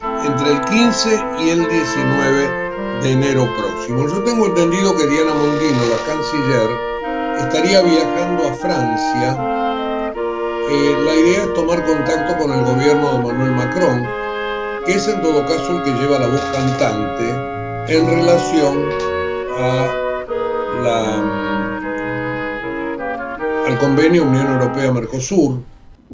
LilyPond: <<
  \new Staff \with { instrumentName = "flute" } { \time 4/4 \tempo 4 = 77 a'2 c''2~ | c''4 d''2.~ | d''4 f''2 g''4 | f''8 dis''8 d''2 dis''8 f''8 |
fis''4 gis''2 f''4~ | f''2. fis''4 | cis''4 dis''4 b'4 cis''4 | b'4 ais'8 b'16 cis''16 ais'4 gis'4 | }
  \new Staff \with { instrumentName = "oboe" } { \time 4/4 e'2 a'4. ais'8 | c''4 ais'2.~ | ais'1 | c''4 ais'2 gis'4 |
ais'4 gis'4 c''4 cis''4~ | cis''2. b'4 | cis''4 b'4 dis'4 ais'4 | gis'4. g'16 f'16 g'4 dis'4 | }
  \new Staff \with { instrumentName = "clarinet" } { \time 4/4 c'2 e'4 f'4~ | f'1~ | f'4 dis'4 f'4 dis'4 | c'4 f'2 dis'4 |
cis'4 dis'4 gis'2~ | gis'2. fis'4~ | fis'2 gis'4 dis'4~ | dis'4 e'8 ais8 dis'8 cis'8 c'4 | }
  \new Staff \with { instrumentName = "bassoon" } { \time 4/4 a8 b8 c'8 b8 a8 g8 f8 g8 | a4 ais2.~ | ais4 c'4 d'4 dis'4 | a4 ais2 b4 |
ais4 c'4 gis4 cis'4~ | cis'2. d'4 | ais4 b4 ais8 gis8 g4 | gis4 cis4 dis4 gis,4 | }
>>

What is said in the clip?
entre el 15 y el 19 de enero próximo. Yo tengo entendido que Diana Mondino, la canciller, estaría viajando a Francia. Eh, la idea es tomar contacto con el gobierno de Manuel Macron, que es en todo caso el que lleva la voz cantante en relación a la, mm, al convenio Unión Europea-Mercosur,